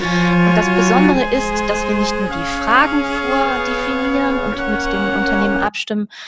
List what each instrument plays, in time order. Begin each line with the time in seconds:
0.00 cello F3 F4, viola C#5, oboe G#5
0.62 cello F#3
1.12 cello G#3 G#4, viola C5
2.27 cello C#4, viola C#5, oboe F5
3.42 cello B3
4.53 cello A#3 C#4, oboe F#5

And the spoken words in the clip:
Und das Besondere ist, dass wir nicht nur die Fragen vordefinieren und mit dem Unternehmen abstimmen,